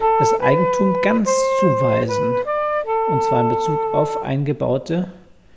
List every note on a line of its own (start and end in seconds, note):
0.00 0.39 A4
0.39 1.20 B4
1.24 2.06 C5
2.06 2.44 B4
2.44 2.83 D5
2.83 4.26 A4